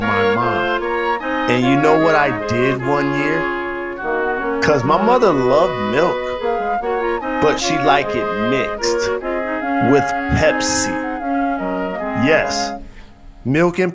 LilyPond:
<<
  \new Staff \with { instrumentName = "flute" } { \time 4/4 \tempo 4 = 150 f''2 ais''4 gis''4 | f''4 dis''2 cis''4~ | cis''2 fis'4 cis''4~ | cis''4 dis''2. |
f''4 fis''8 ais''8 gis''4 f''4 | dis''2 cis''4 dis''4 | f''4. fis''8 gis''4. fis''8 | f''4 dis''2 f''4 | }
  \new Staff \with { instrumentName = "oboe" } { \time 4/4 cis''4 c''4 cis''4 dis''4 | cis''2 c''4 gis'4~ | gis'2 fis'4. gis'8 | ais'4 b'2.~ |
b'4 cis''4 dis''4 cis''4 | c''2 ais'4 gis'4~ | gis'1~ | gis'4 ais'4 gis'2 | }
  \new Staff \with { instrumentName = "clarinet" } { \time 4/4 ais'4 f'2 dis'4 | f'8 fis'8 gis'8 dis'8 gis'8 fis'8 f'4~ | f'2 ais8 b8 cis'4 | fis'1 |
gis'4 fis'8 f'8 dis'4 f'8 fis'8 | gis'2 f'8 fis'8 f'8 dis'8 | cis'2 dis'2 | cis'4.~ cis'16 ais16 c'4 gis4 | }
  \new Staff \with { instrumentName = "bassoon" } { \time 4/4 ais4 a4 ais4 c'4 | cis'4 gis2 cis4~ | cis2 dis4 ais4 | fis4 b2. |
ais8 gis8 ais4 c'4 cis'4 | gis2 ais4 c'4 | cis'2 c'2 | cis'4 fis4 gis4 cis4 | }
>>